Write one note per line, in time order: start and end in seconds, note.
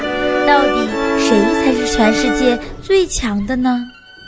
0.00 0.89 B3
0.00 0.87 D4
0.00 0.89 F#4
0.00 0.87 D5
0.88 1.75 C#4
0.88 1.76 E4
0.88 2.63 A4
0.88 1.75 A5
1.75 2.62 D4
1.75 2.63 D4
1.75 2.64 F#5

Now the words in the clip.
到底谁才是全世界最强的呢？